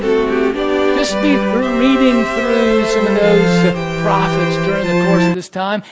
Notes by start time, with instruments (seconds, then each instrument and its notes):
0.00 cello A3, viola C4, violin F#4 A4
0.28 violin G4
0.53 cello B3, viola D4, violin G4 D5
1.08 cello G3, viola G4, violin B4
1.60 cello C4, violin C5 E5
2.40 cello B3
2.67 cello A3, viola A4
2.96 cello G3
3.21 cello F3, violin F5
3.74 cello E3, viola G4, violin G5
4.01 violin B4
4.30 violin C5
4.82 cello F3, viola F4, violin A5
5.09 viola E4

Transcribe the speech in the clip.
Just be reading through some of those uh, prophets during the course of this time.